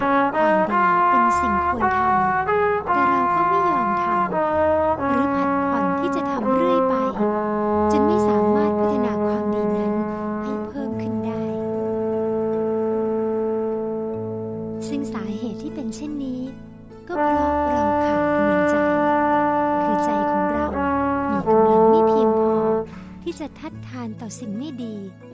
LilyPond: \new Staff \with { instrumentName = "trombone" } { \time 4/4 \tempo 4 = 84 cis'8 dis'8 f'4. fis'4 gis'8 | f'2 dis'4 cis'4~ | cis'4 c'4 gis2~ | gis2. a4~ |
a1~ | a1 | d'1~ | d'4 cis'4 a2 | }